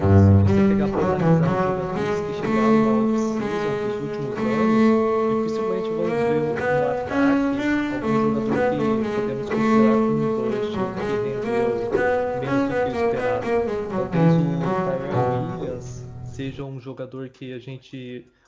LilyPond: \new Staff \with { instrumentName = "double bass" } { \time 4/4 \tempo 4 = 123 g,4 g4 fis8 e8 fis4 | gis4 a2 gis4~ | gis4 a2.~ | a8 ais4 b4 cis'4 d'8~ |
d'8 a4 b8 a8 gis4 a8~ | a4. gis8 fis8 gis4 ais8~ | ais8 b4 cis'8 b8 ais8 b8 ais8 | gis8 fis8 e4 fis4 b,4 | }